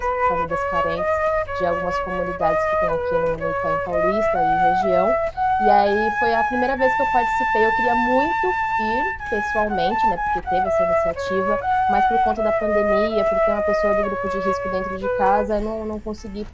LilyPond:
\new Staff \with { instrumentName = "flute" } { \time 4/4 \tempo 4 = 124 b'4 cis''4 dis''4 cis''4~ | cis''4 dis''4 b'4 cis''4 | dis''8 e''8 fis''4 e''4 fis''4 | gis''2 a''2~ |
a''2. gis''4 | fis''8 a''8 gis''8 fis''8 e''4 cis''4 | fis''4. e''8 dis''4 e''4 | dis''4 cis''2 b'4 | }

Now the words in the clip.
as famílias carentes de algumas comunidades que tem aqui no, no Itaim Paulista e região. E aí foi a primeira vez que eu participei. Eu queria muito ir pessoalmente, né? Porque teve essa iniciativa, mas por conta da pandemia, por ter uma pessoa do grupo de risco dentro de casa, eu não, não consegui